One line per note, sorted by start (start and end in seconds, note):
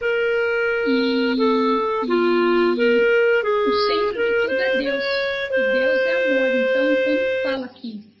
0.01 1.37 A#4
1.37 2.06 A4
2.07 2.76 F4
2.76 3.43 A#4
3.43 4.12 G#4
4.15 4.48 A#4
4.48 4.82 C5
4.84 5.50 C#5
5.50 7.57 C5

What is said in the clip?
e, e o centro de tudo é Deus. E Deus é amor. Então, quando fala aqui